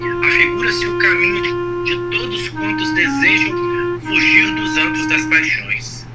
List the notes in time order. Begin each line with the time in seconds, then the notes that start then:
0.00 F4
2.52 D#4
3.01 C#4
3.24 D#4
3.48 F4
4.02 D#4